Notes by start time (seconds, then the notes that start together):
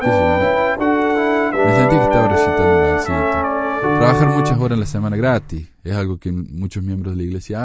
0.00 B3 D4 B4 G5
0.39 C#4 E4
0.77 D4 F#4 A4 F#5
1.16 E4
1.52 G3 D4 B4 E5
1.89 F#5
2.10 G5
2.28 A3 A4 F#5
3.05 C#4 E5
3.43 D5
3.82 D3 F#4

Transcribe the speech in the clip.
¿Qué sé yo? Eh, me sentí que estaba recitando un versito. Trabajar muchas horas en la semana gratis es algo que muchos miembros de la iglesia